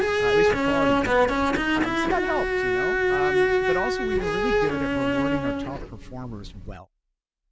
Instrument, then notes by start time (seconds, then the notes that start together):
cello
0.00 G#4
0.53 C#4
1.05 B3
1.29 C#4
1.56 D#4
1.84 E4
2.11 F#4
4.20 G#4
4.70 C#4